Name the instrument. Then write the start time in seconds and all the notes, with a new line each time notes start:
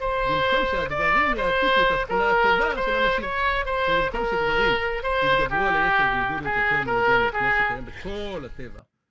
oboe
0.00 C5
0.90 D5
1.37 C5
2.09 A#4
2.76 C5
3.21 C#5
3.65 C5
4.13 A#4
5.03 C5
5.49 G4
6.44 G#4
6.86 A#4
7.33 G#4